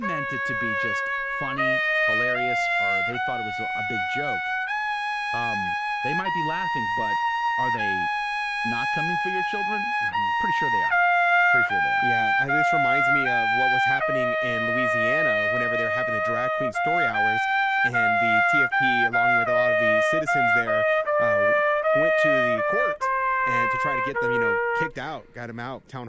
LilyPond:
\new Staff \with { instrumentName = "trumpet" } { \time 4/4 \tempo 4 = 77 cis''2 dis''4 f''4 | fis''2 gis''2 | ais''2 gis''2~ | gis''4 ais''4 f''4 g''4 |
f''4 g''4 dis''2~ | dis''4. f''8 g''4 f''4 | g''8 f''8 dis''4 f''8 dis''8 d''4 | dis''4 d''8 c''4. ais'4 | }